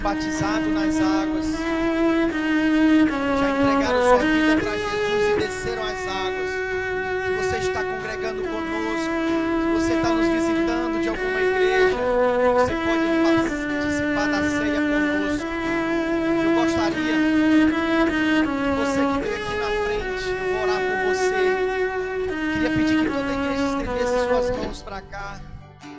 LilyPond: \new Staff \with { instrumentName = "cello" } { \time 4/4 \tempo 4 = 78 dis'2 e'4 dis'4 | cis'4 b8 dis'8 gis'4 fis'4~ | fis'2. e'4~ | e'2~ e'8 fis'4 b8~ |
b8 e'4 d'2~ d'8 | e'2 dis'4 e'8 dis'8 | cis'4 gis'4 fis'2~ | fis'4 dis'4 cis'4 b4 | }